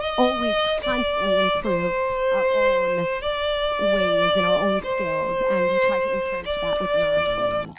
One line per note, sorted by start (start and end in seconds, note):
0.00 0.80 D#5
0.82 1.62 D5
1.63 3.21 C5
3.21 4.81 D5
4.83 6.43 C5
6.45 7.65 D5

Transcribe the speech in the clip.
always constantly improve our own ways and our own skills and we try to encourage that within our employees as